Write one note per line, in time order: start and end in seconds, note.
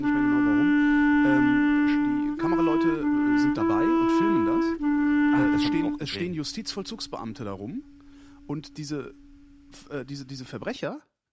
0.00 2.37 D4
2.37 2.97 E4
2.98 3.56 D4
3.56 4.76 E4
4.78 5.97 D4
5.97 10.76 C#4